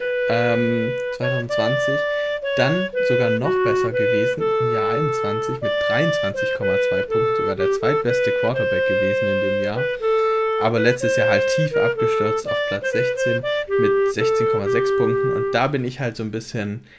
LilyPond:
\new Staff \with { instrumentName = "clarinet" } { \time 4/4 \tempo 4 = 123 b'2~ b'8 cis''8 d''4~ | d''4 cis''4 b'4 fis'4 | b'4 a'2~ a'8 d''8~ | d''4 c''8 b'4 a'4 g'8 |
a'8 b'4 c''2~ c''8 | b'8 a'4. b'8 c''4. | ais'8 a'4 d''8. c''16 b'8 c''8 d''8 | g'4 a'4 g'2 | }